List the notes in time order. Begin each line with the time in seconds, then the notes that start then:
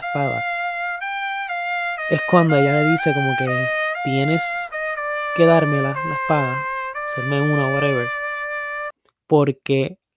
0.01 F5
1.00 G5
1.48 F5
1.97 D#5
2.49 F5
2.98 G5
3.46 D#5
3.94 F5
4.71 D#5
4.96 D5
5.94 C5
6.94 D5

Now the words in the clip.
espada. Es cuando ella le dice como que tienes que darme la, espada, hacerme una, whatever, porque